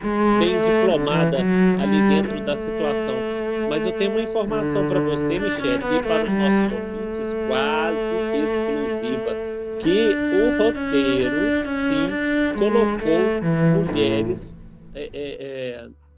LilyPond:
\new Staff \with { instrumentName = "cello" } { \time 4/4 \tempo 4 = 134 gis4 a4 d8 e8 fis4 | g4 a2.~ | a2 d2 | d'8 cis'8 b8 a8 g4 a4~ |
a1~ | a2 d'2 | cis'4 d'4 cis'4 d'4 | gis4 a4 e4 a,4 | }